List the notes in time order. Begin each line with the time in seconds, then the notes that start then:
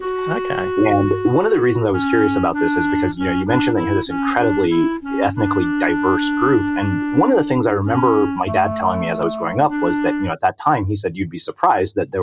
0.00 F#4
1.90 C#4
2.51 D4
3.16 C#4
3.45 D4
3.73 E4
4.06 C#4
4.36 D4
4.68 E4
5.01 C#4
5.33 D4
7.81 C#4
8.43 A3
9.66 D4